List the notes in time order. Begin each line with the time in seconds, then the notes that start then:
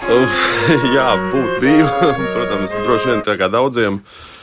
0.00 C#4 F4 G#4 C#5
0.28 C4
0.51 A#3 A#4
0.81 G#3
1.08 F#3 F#4
1.34 F3 C5
1.61 D#3 G#4 C#5 F5
1.88 C#3
2.15 F#3 A#4 D#5
2.68 G#3 G#4 C5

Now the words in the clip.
Uf, jā, būt biju. Protams, droši vien tā kā daudziem